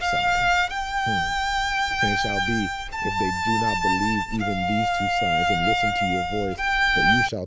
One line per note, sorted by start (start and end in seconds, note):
0.00 0.69 F5
0.69 2.89 G5
2.91 4.38 A5
4.39 6.57 F5
6.57 7.29 G5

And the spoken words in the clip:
sign. Hmm. And it shall be, if they do not believe even these two signs and listen to your voice, that you shall